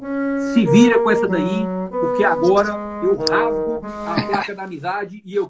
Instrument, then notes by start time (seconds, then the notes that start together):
bassoon
0.00 C#4
0.64 A#3
1.27 F#3
1.90 B3
2.55 G#3
3.16 D#3
3.81 G#3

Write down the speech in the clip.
Se vira com essa daí, porque agora eu rasgo a placa da amizade e eu